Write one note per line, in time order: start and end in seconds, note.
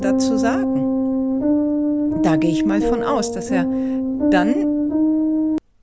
0.00 1.40 C4
1.40 2.10 D4
2.10 2.80 D#4
2.80 3.48 A#3
3.48 4.18 C4
4.19 4.89 D4
4.90 5.58 D#4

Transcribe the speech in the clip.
dazu sagen. Da gehe ich mal von aus, dass er dann